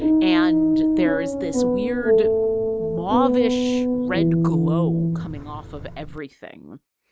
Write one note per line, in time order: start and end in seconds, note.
0.00 1.03 D#4
1.03 1.53 C#4
1.53 2.03 B3
2.03 3.07 A3
3.10 4.12 B3
4.12 5.16 E3